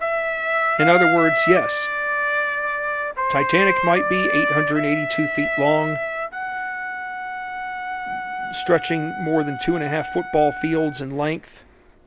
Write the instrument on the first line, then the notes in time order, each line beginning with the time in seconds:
trumpet
0.00 E5
0.78 F5
1.17 E5
1.55 D5
3.16 C5
3.94 D5
4.75 E5
6.31 F#5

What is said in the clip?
In other words, yes, Titanic might be 882 feet long, stretching more than two and a half football fields in length.